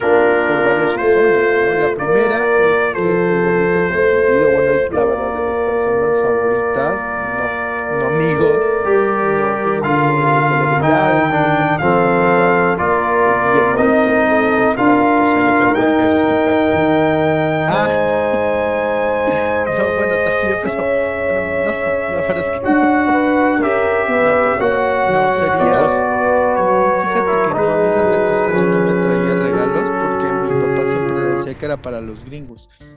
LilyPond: <<
  \new Staff \with { instrumentName = "trumpet" } { \time 4/4 \tempo 4 = 61 ais'4 c''4 d''4 c''4~ | c''4 d''2.~ | d''2 f''4 g''4 | f''4 d''4 dis''4 f''4 |
g''2 gis''2 | dis''4 e''2 fis''4 | e''4 fis''4 d''4 cis''4 | b'2 a'4 gis'4 | }
  \new Staff \with { instrumentName = "horn" } { \time 4/4 f'2 ais'4 a'4 | c''4 ais'2.~ | ais'1 | a'4 ais'4. a'8 ais'4~ |
ais'2 c''2~ | c''4 cis''2~ cis''8 b'8 | ais'8 b'8 cis''4. b'4 ais'8 | gis'2~ gis'8 fis'4 f'8 | }
  \new Staff \with { instrumentName = "trombone" } { \time 4/4 d'4 f'2.~ | f'1~ | f'4 g'4 f'4 dis'8 d'8 | c'4 f'4 dis'4 f'4 |
dis'1 | gis'2. fis'4 | g'4 fis'2~ fis'8. e'16 | dis'4 cis'2. | }
  \new Staff \with { instrumentName = "tuba" } { \time 4/4 ais4 a4 ais4 f4 | a4 ais2.~ | ais8 a8 g4 d4 dis4 | f4 ais4 c'4 d'4 |
dis'4 dis4 gis2~ | gis4 cis'2 d'4 | cis'8 b8 ais8 fis8 b4 fis4 | gis8 fis8 f4 fis4 cis4 | }
>>